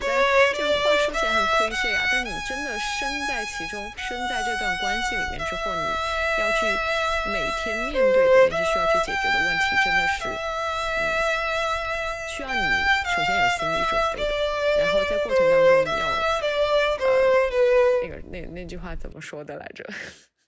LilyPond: \new Staff \with { instrumentName = "violin" } { \time 4/4 \tempo 4 = 106 cis''4 d''4 e''4 fis''4 | gis''2. fis''4~ | fis''4. e''2~ e''8~ | e''2 c''4 e''4 |
g''2 e''2~ | e''2 g''4 f''4 | e''4 d''2 c''4 | e''4 d''4 c''4 b'4 | }